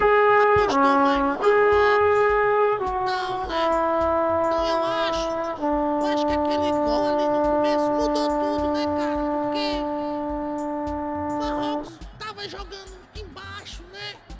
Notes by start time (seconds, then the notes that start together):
0.00 G#4
0.69 C#4
1.41 G#4
2.79 F#4
3.49 E4
5.57 D4